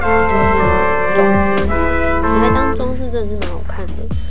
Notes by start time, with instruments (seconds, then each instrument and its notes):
0.00 double bass A3, saxophone A4, trumpet C5 F5
0.29 double bass G3, trumpet E5
0.58 double bass F#3, trumpet D5
1.10 double bass G3, saxophone G4
1.67 double bass G#3, saxophone E4, trumpet B4 E5
2.22 double bass A3, trumpet A4 C5